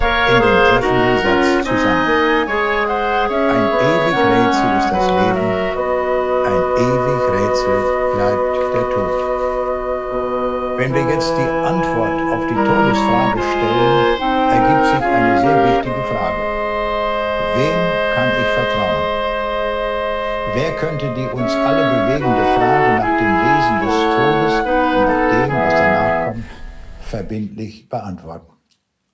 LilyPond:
<<
  \new Staff \with { instrumentName = "flute" } { \time 4/4 \tempo 4 = 73 f''4 fis''4 gis''4. fis''8 | e''4 fis''4. e''8 dis''4~ | dis''1~ | dis''4~ dis''16 gis''2 ais''8.~ |
ais''16 gis''4 g''4 f''4 dis''8.~ | dis''1~ | dis''2 e''4 fis''4 | gis''4 fis''2 e''4 | }
  \new Staff \with { instrumentName = "oboe" } { \time 4/4 cis''8 c''8 ais'4 dis''4 cis''8 c''8 | cis''2 b'8 ais'8 b'4~ | b'1~ | b'2.~ b'16 ais'8 cis''16~ |
cis''16 c''4. ais'8 gis'8 ais'8 c''8.~ | c''1~ | c''2 cis''4 b'8 a'8 | gis'4 cis''4 b'8 a'8 gis'4 | }
  \new Staff \with { instrumentName = "clarinet" } { \time 4/4 ais'8 gis'8 fis'8 f'8 dis'4 gis'4~ | gis'4 cis'4 fis'2~ | fis'1~ | fis'4~ fis'16 e'2~ e'8.~ |
e'16 f'4 dis'4 f'8 g'8 gis'8.~ | gis'1~ | gis'2. fis'4 | e'2 dis'4 b4 | }
  \new Staff \with { instrumentName = "bassoon" } { \time 4/4 ais4 dis'8 cis'8 c'8 ais8 gis4 | cis'8 b8 ais8 gis8 fis4 b4~ | b1~ | b16 b,4 e2 g8.~ |
g16 gis8 ais8 c'4 cis'4 gis8.~ | gis1~ | gis2 cis'4 dis'4 | e'4 a4 b4 e4 | }
>>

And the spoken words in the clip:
in den treffenden Satz zusammen. Ein ewig Rätsel ist das Leben, ein ewig Rätsel bleibt der Tod. Wenn wir jetzt die Antwort auf die Todesfrage stellen, ergibt sich eine sehr wichtige Frage. Wem kann ich vertrauen? Wer könnte die uns alle bewegende Frage nach dem Wesen des Todes und nach dem, was danach kommt, verbindlich beantworten.